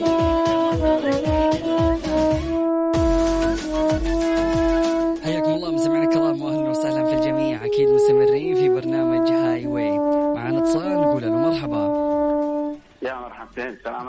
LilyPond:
\new Staff \with { instrumentName = "horn" } { \time 4/4 \tempo 4 = 150 e'2 dis'8 cis'8 dis'4 | e'4 dis'4 e'2~ | e'4 dis'4 e'2~ | e'4 dis'4 e'2 |
dis'2. gis'4~ | gis'4 fis'4 e'2 | d'2 e'4 d'4 | e'4 d'2. | }